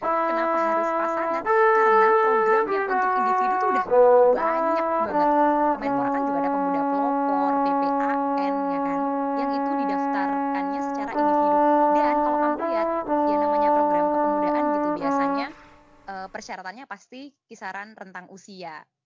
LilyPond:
\new Staff \with { instrumentName = "trombone" } { \time 4/4 \tempo 4 = 124 e'2. a'4~ | a'4. g'8 fis'2 | b4 e'4. d'4. | cis'1~ |
cis'1~ | cis'2. d'4~ | d'2 e'4 d'4~ | d'2. cis'4 | }